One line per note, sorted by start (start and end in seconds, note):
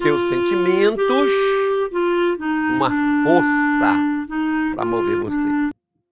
0.00 0.92 F4
0.95 1.90 G4
1.91 2.37 F4
2.37 2.84 D#4
2.85 4.27 D4
4.27 4.74 D#4
4.77 5.25 F4
5.25 5.71 D4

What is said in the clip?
seus sentimentos uma força para mover você,